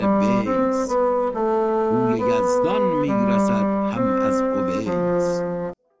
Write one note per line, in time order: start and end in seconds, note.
0.00 0.44 G3
0.44 0.87 C4
0.87 1.32 B3
1.34 2.18 A3
2.18 3.06 B3
3.06 3.94 G3
3.94 4.82 C4
4.85 5.73 F3